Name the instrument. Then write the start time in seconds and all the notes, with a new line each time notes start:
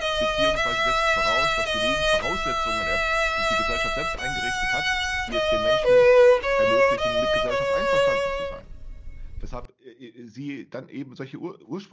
violin
0.00 D#5
0.56 E5
1.65 D#5
2.22 E5
4.18 F#5
5.32 D#5
5.84 B4
6.42 C#5
6.97 D#5
7.49 C#5